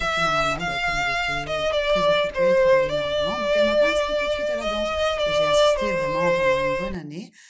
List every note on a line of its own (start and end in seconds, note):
0.00 0.57 E5
0.59 1.46 F5
1.46 1.72 D#5
1.72 2.29 D5
2.34 2.89 C5
2.89 4.61 D5
4.61 5.18 D#5
5.18 5.76 D5
5.76 6.91 C5